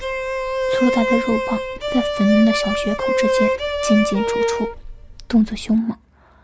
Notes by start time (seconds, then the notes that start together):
0.00 C5
1.81 D5
2.98 C5
3.59 D5
4.14 A#4